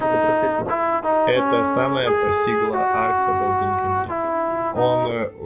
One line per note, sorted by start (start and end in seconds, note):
0.00 0.65 D#4
0.69 1.03 E4
1.03 1.34 D#4
1.34 2.02 C#4
2.06 2.72 G#4
2.72 4.08 F#4
4.08 4.75 E4
4.75 5.09 D#4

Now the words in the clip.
не допроходил. это самое постигло Арса в Elden Ring. Он э,